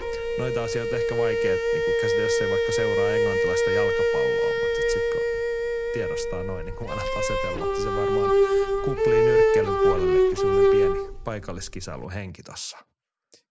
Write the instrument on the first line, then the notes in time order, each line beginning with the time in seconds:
viola
0.00 A#4
6.87 C5
7.59 G4
8.97 A4
9.65 G4
9.97 F#4
10.36 G4